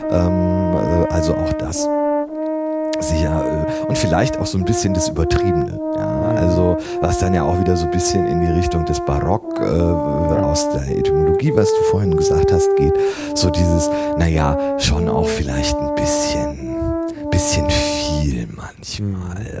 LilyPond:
\new Staff \with { instrumentName = "horn" } { \time 4/4 \tempo 4 = 105 dis'2. d'4 | dis'1 | f'8 dis'8 f'4 dis'2 | f'1~ |
f'8 e'8 d'2 g'4 | a'4 g'2 d'4~ | d'4 cis'4 a4 d'4~ | d'4 e'4 d'2 | }